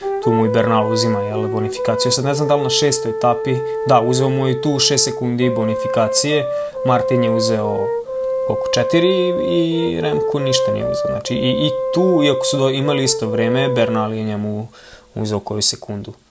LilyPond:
\new Staff \with { instrumentName = "horn" } { \time 4/4 \tempo 4 = 136 g'8 a'8 b'2 fis'4 | b'4 a'2.~ | a'1~ | a'16 c''2 d''4 c''8.~ |
c''4~ c''16 ais'4 c''4.~ c''16~ | c''2 ais'8 a'4 c''8~ | c''8 d''4 c''2~ c''8~ | c''4 b'8 a'8 b'2 | }